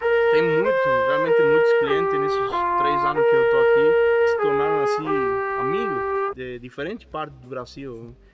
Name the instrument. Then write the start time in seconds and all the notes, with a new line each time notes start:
trombone
0.01 A#4
0.64 C5
1.27 A#4
1.87 G4
2.51 F4
3.14 A#4
4.38 G#4
5.06 G4